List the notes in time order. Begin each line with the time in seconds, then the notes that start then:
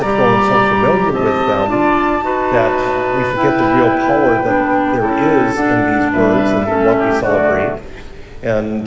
0.00 G3 G4 D5 A#5
1.11 C4 D#5 A5
1.67 D4 F4 D5
2.21 D#4 F#4 B4
3.35 E4 G5
4.43 B3 D4
4.99 C#4 E4 A4
5.54 D4 F#5
6.11 G3 B4 E5
6.66 A3 C#4 A4
6.99 G4
7.21 D3 A3 F#4 D5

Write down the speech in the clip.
have grown so familiar with them that we forget the real power that there is in these words and what we celebrate. And,